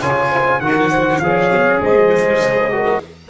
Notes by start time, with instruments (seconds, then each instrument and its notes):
0.00 tuba C#3, trombone F4, horn C#5, trumpet G#5
0.30 horn C5
0.59 tuba D#3, trombone F#4, horn A#4, trumpet F#5
0.91 horn C5
1.19 tuba F3, trombone G#4, horn C#5, trumpet F5
1.50 tuba F#3
1.80 tuba G#3, horn C5, trumpet D#5
2.71 trombone F#4, horn A#4